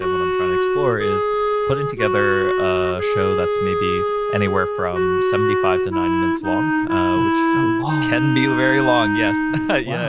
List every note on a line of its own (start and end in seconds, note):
0.00 0.97 F#4
0.97 1.95 G#4
1.97 2.95 F#4
2.96 4.92 G#4
4.92 5.89 F#4
5.89 6.38 E4
6.40 6.86 D#4
6.86 7.85 E4
7.85 9.82 D#4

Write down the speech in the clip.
and what I'm trying to explore is putting together a show that's maybe anywhere from 75 to 90 minutes long, uh, which so long. can be very long. Yes. yeah, yeah.